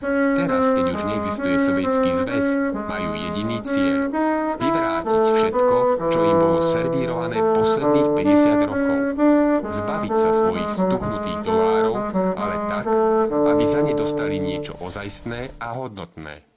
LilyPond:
\new Staff \with { instrumentName = "bassoon" } { \time 4/4 \tempo 4 = 131 cis'4 c'4 gis4 cis'4 | c'4 cis'4 gis2 | cis'4 dis'4 e'4 a4 | b4 e2. |
a4 d4 d'4 cis'4 | d'4 gis4 a4 gis8 fis8 | gis4 a4 gis8 fis8 gis4 | a4 d2. | }